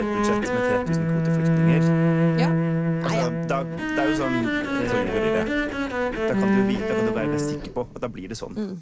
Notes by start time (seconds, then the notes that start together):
0.00 G#3
0.45 B3
0.86 E3
3.78 D#4
4.22 E4
4.43 D4
4.64 C#4
4.85 B3
5.08 A3
5.46 D4
5.72 C#4
5.90 B3
6.15 A3
6.32 G3
6.79 A3
7.17 D3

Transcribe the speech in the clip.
et budsjett med 3000 kvoteflyktninger. Ja. Altså, da, det er jo sånn eh, Så gjorde de det. Da kan du jo vite, da kan du være sikker på at da blir det sånn.